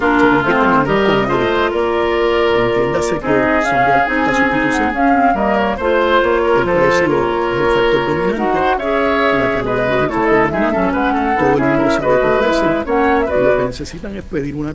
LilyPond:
<<
  \new Staff \with { instrumentName = "flute" } { \time 4/4 \tempo 4 = 140 ais'4 c''4 dis''2 | d''2.~ d''8 dis''8~ | dis''8 f''4 gis''4. fis''8 f''8~ | f''8 dis''8 cis''8 c''4 cis''4 c''8~ |
c''8 cis''2. fis''8~ | fis''8 e''2 dis''4 cis''8 | dis''8 e''4 fis''4. e''4 | dis''4 e''4 fis''8. e''16 d''4 | }
  \new Staff \with { instrumentName = "oboe" } { \time 4/4 f'2 ais'4 c''4 | ais'2.~ ais'8 gis'8~ | gis'1~ | gis'8 ais'4 c''4. ais'8 a'8~ |
a'8 ais'2.~ ais'8 | c''8 cis''2 b'4 a'8~ | a'8 gis'8 a'8 b'8 a'4 gis'8 ais'8 | b'2 cis''4 b'4 | }
  \new Staff \with { instrumentName = "clarinet" } { \time 4/4 d'4 c'4 g'4 f'4~ | f'2.~ f'8 dis'8~ | dis'8 cis'4 dis'8 cis'8 dis'4 cis'8 | c'8 ais4 f'2~ f'8~ |
f'2.~ f'8 fis'8~ | fis'8 gis'2~ gis'8 fis'8 e'8~ | e'8 dis'8 cis'4. dis'8 e'4 | fis'4 e'4 cis'4 fis'4 | }
  \new Staff \with { instrumentName = "bassoon" } { \time 4/4 ais4 a4 g4 a4 | ais2.~ ais8 c'8~ | c'8 cis'4 c'2 cis'8~ | cis'8 g4 a4 ais4 f8~ |
f8 ais2. dis'8~ | dis'8 cis'2 gis4 a8~ | a8 gis8 fis8 gis8 a8 b8 cis'4 | b8 a8 gis4 ais4 b4 | }
>>